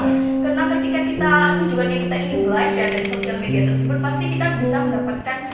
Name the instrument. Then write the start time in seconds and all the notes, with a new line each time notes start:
tuba
0.00 C4
1.16 F3
2.32 G3
3.47 C3
4.60 B3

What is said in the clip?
Ya. Karena ketika kita tujuannya kita ingin belajar dari sosial media tersebut, pasti kita bisa mendapatkan